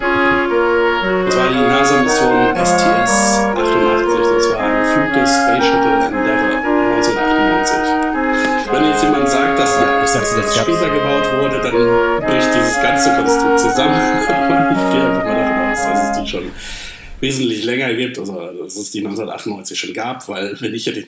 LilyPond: <<
  \new Staff \with { instrumentName = "flute" } { \time 4/4 \tempo 4 = 118 cis''2~ cis''8 dis''8 f''4 | fis''4 f''4 ais'4 c''4 | cis''4 dis''4 f''4 g''4 | gis''2 fis''2 |
gis''4 fis''4 f''2 | dis''2. cis''4 | dis''4 f''4 fis''2 | f''4 dis''2 f''4 | }
  \new Staff \with { instrumentName = "oboe" } { \time 4/4 gis'4 ais'4. c''8 cis''4~ | cis''8 c''8 cis''2 c''4 | ais'4 gis'2 ais'4 | gis'4 ais'2. |
gis'4 c''4 cis''2~ | cis''4 c''2 ais'4 | gis'2 ais'4 gis'4~ | gis'4 ais'4 gis'2 | }
  \new Staff \with { instrumentName = "clarinet" } { \time 4/4 f'2 fis'4 gis'4 | dis'4 gis4 ais4 f'4~ | f'4 dis'4 cis'2 | dis'4 f'4 dis'2~ |
dis'4 gis'2.~ | gis'2. f'4 | dis'4 cis'2 dis'4 | cis'2 c'4 gis4 | }
  \new Staff \with { instrumentName = "bassoon" } { \time 4/4 cis'4 ais4 fis4 cis4 | dis4 f4 g4 a4 | ais4 c'4 cis'4 ais4 | c'4 d'4 dis'2 |
c'4 gis4 cis'4 cis4 | gis2. ais4 | c'4 cis'4 ais4 c'4 | cis'4 fis4 gis4 cis4 | }
>>